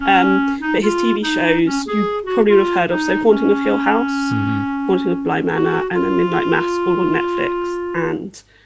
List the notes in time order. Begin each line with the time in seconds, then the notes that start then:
0.00 C#4
0.59 D#4
0.80 F4
1.20 D#4
1.63 C#4
1.85 G#4
2.23 F#4
2.46 F4
2.87 D#4
3.27 C#4
5.52 F#4
5.91 F4